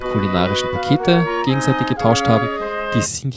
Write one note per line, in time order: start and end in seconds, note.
0.00 0.48 B2
0.00 1.22 F#4
0.00 0.97 B4
0.00 0.73 D#5
0.49 0.98 B3
0.73 0.96 F5
0.96 1.47 A#3
0.96 1.45 C#5
0.96 1.21 F#5
1.23 1.48 F4
1.23 1.49 A#5
1.45 1.96 C4
1.45 1.95 D#4
1.45 1.94 D#5
1.45 1.96 G#5
1.95 2.59 C#4
1.95 3.05 G#4
1.95 2.60 C#5
1.95 2.43 F5
2.43 3.05 D#5
2.59 3.06 G#3
2.59 3.06 C5